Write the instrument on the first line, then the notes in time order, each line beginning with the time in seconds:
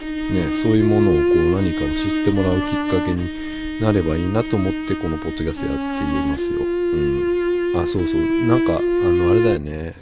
viola
0.00 D#4
0.78 F4
1.56 D#4
2.35 D4
3.19 D#4
5.56 C#4
6.36 F4
7.98 E4
8.77 F4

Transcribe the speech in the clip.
ねそういうものをこう何かを知ってもらうきっかけになればいいなと思ってこのポッドキャストやっていますよ。うん。あそうそう。なんかあのあれだよね。